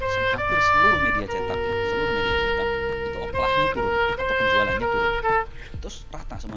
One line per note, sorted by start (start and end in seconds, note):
0.00 0.37 C5
0.37 1.21 D5
1.28 3.33 A#4
3.33 3.75 C5
3.75 4.17 A#4
4.17 4.80 C5
4.80 5.22 A#4
5.23 5.44 A4